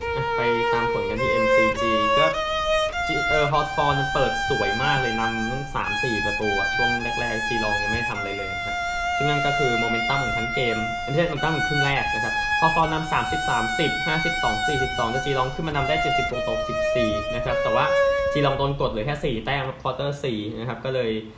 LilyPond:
\new Staff \with { instrumentName = "violin" } { \time 4/4 \tempo 4 = 103 ais'2 c''4 cis''4 | dis''4 f''4 g''2~ | g''2 gis''4 g''4 | gis''2 f''2~ |
f''2.~ f''8 fis''8~ | fis''8 gis''4. fis''2~ | fis''2. f''4 | dis''2 cis''2 | }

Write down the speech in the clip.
ไป ตามผลกันที่ MCG ก็ จีเออฮอฟอนเปิดสวยมากเลยนำตั้งสามสี่ประตูอะช่วงแรก ๆ Geelong ยังไม่ทำอะไรเลยนะ ซึ่งนั่นก็คือโมเมนตัมของทั้งเกมไม่ใช่โมเมนตัมของครึ่งแรกนะครับ Hawthorn ำสามสิบสามสิบห้าสิบสองสี่สิบสองจะ Geelong ขึ้นมานำได้เจ็ดสิบหกต่อสิบสี่นะครับ แต่ว่า Geelong โดนกดเหลือแค่สี่แต้มควอเตอร์สี่นะครับ ก็เลย